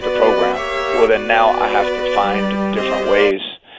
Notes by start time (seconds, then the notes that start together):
0.00 B3 F#4 B4 D5
0.53 A#3 G4 C#5 E5
1.11 B3 F#4 B4 D5
2.20 G3 G4
2.76 C4 C5 D#5
3.02 A#3 D5